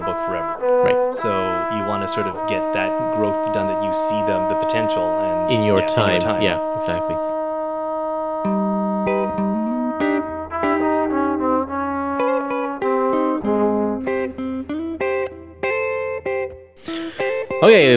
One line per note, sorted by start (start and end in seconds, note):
0.00 0.58 E4
0.59 1.17 B3
1.17 2.33 E4
2.35 10.50 D#4
10.50 10.80 E4
10.80 11.09 D#4
11.09 11.38 C#4
11.38 11.67 C4
11.67 12.81 C#4
12.81 13.39 C4
13.42 14.01 G#3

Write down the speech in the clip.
book forever. right. So you want to sort of get that growth done that you see them the potential and In your, yeah, time. Yeah, exactly. Okay,